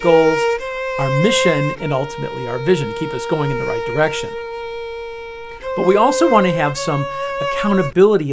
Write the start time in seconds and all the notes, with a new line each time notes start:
0.00 A#4
0.59 C5
1.78 A#4
5.61 C5
6.74 C#5